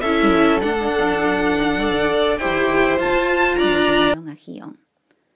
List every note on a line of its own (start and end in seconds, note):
0.00 0.62 C#4
0.00 0.60 E4
0.00 1.79 A4
0.00 0.59 E5
0.60 1.78 D4
0.60 2.39 D4
0.60 2.37 F#5
1.78 2.37 A4
1.78 2.38 D5
2.37 2.98 E4
2.37 2.97 G4
2.37 3.58 C5
2.37 2.97 G5
2.97 4.14 F4
2.97 3.57 F4
2.97 3.55 A5
3.55 4.14 D4
3.55 4.14 D5
3.55 4.14 A#5